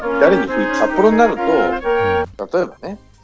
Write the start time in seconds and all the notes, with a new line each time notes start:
0.00 A#3 C#4 F4 C#5
0.24 G4
0.45 C4 D#4 G#4 C5
0.67 C#4
0.88 D#4 G4 A#4
1.10 G#4
1.34 C#4 F4 A#4 F5
1.57 C4
1.71 C5
1.80 A#3 A#4 C#5 G5